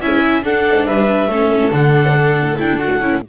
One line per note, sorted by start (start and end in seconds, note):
0.00 0.43 C#4
0.00 0.42 E4
0.00 0.43 E5
0.00 0.43 G#5
0.42 1.28 D4
0.42 0.86 D4
0.42 0.86 A4
0.42 0.85 F#5
0.85 1.27 G3
0.85 1.29 B4
0.85 1.71 E5
1.27 1.70 A3
1.27 1.71 C#4
1.27 3.22 A4
1.71 2.56 D3
1.71 2.56 D4
1.71 2.57 F#5
2.57 3.00 D4
2.57 2.78 E4
2.57 2.78 G5
2.78 3.00 F#4
2.78 3.20 F#5
3.00 3.22 C#4
3.00 3.22 E4